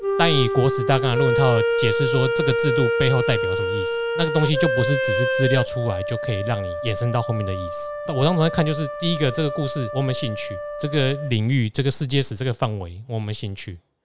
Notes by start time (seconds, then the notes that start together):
0.00 G4
1.12 A#4
4.52 C5
5.64 D5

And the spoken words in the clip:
但以国史大纲的论文套解释说这个制度背后代表什么意思，那个东西就不是只是资料出来就可以让你衍生到后面的意思。那我当时在看就是第一个这个故事我们兴趣，这个领域、这个世界史这个范围我们兴趣，